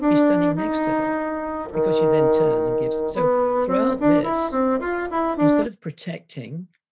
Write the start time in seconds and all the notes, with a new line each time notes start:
0.00 D4
0.55 D#4
1.72 D#3
3.14 B3
3.67 C4
4.00 D4
4.23 E4
4.51 C4
4.80 F4
5.11 E4
5.36 D4